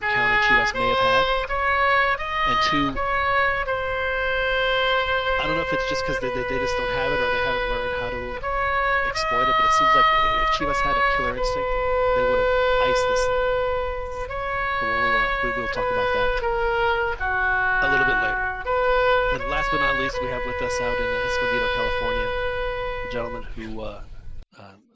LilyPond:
\new Staff \with { instrumentName = "oboe" } { \time 4/4 \tempo 4 = 82 gis'4 c''4 cis''4 dis''4 | cis''4 c''2.~ | c''8 b'2. cis''8~ | cis''8 dis''2 cis''4 b'8~ |
b'2.~ b'8 cis''8~ | cis''4. b'4 ais'4 fis'8~ | fis'4. b'4 cis''4 b'8~ | b'1 | }